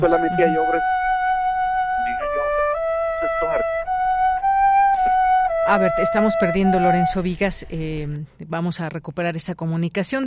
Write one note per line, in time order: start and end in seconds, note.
0.00 2.20 F#5
2.20 2.74 D5
2.74 3.84 E5
3.84 4.39 F#5
4.41 4.95 G5
4.95 5.47 F#5
5.47 6.57 E5
6.61 7.16 F#5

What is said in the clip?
No solamente hay obras, también hay obras. Estos artistas a ver, estamos perdiendo Lorenzo Vigas. Eh, vamos a recuperar esta comunicación.